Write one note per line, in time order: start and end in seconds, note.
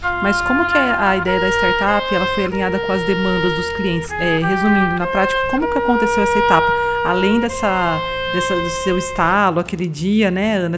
0.02 1.26 F4
1.26 1.86 A#4
1.86 2.49 C5
2.51 4.07 A#4
4.09 4.40 G#4
4.41 5.01 G4
5.01 5.61 C5
5.61 7.48 A#4
7.48 9.36 C5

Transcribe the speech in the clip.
Mas como que é a ideia da startup ela foi alinhada com as demandas dos clientes? É, resumindo, na prática, como que aconteceu essa etapa? Além dessa, dessa do seu estalo, aquele dia, né, Ana?